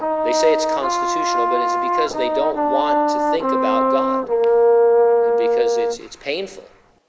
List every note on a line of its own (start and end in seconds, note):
0.00 0.81 D#4
0.81 2.10 F4
2.13 2.54 D#4
2.54 3.39 D4
3.41 4.26 C4
4.26 5.98 A#3